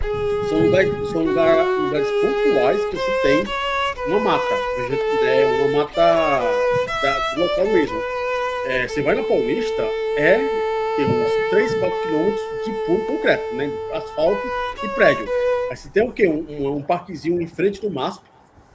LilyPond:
\new Staff \with { instrumentName = "violin" } { \time 4/4 \tempo 4 = 122 gis'2~ gis'8 fis'4. | gis'2 c''4 cis''4 | b'2 a'2 | d''8 cis''8 b'4 e''4 d''8 a'8 |
b'2 a'2~ | a'1~ | a'1~ | a'4 b'4 cis''4 b'4 | }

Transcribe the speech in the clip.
são lugares, são lugar, lugares pontuais que você tem uma mata, né, uma mata da, do local mesmo. É, você vai na Paulista, é que, uns 3, 4 quilômetros de puro concreto, né, asfalto e prédio. Aí você tem o quê? Um, um, um parquezinho em frente do MASP